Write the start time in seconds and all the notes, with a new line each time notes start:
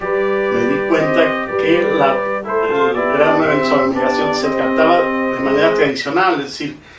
0.00 G3 G4 B4 D5
0.97 C4 C5 D#5
1.46 G3 B4 D5
2.44 A3 E4 A4 C5
2.70 F4
2.93 B3 E4 G4 D5
3.20 D4
3.40 C4 E5
3.93 B3 D4 D5
4.41 C4 D#5
5.40 G#3 G#4